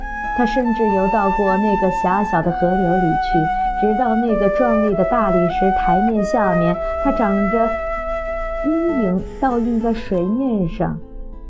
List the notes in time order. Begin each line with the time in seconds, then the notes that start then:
0.00 G#5
0.63 A5
2.45 F#5
4.28 D5
4.91 E5
5.49 F#5
6.14 D#5
6.72 E5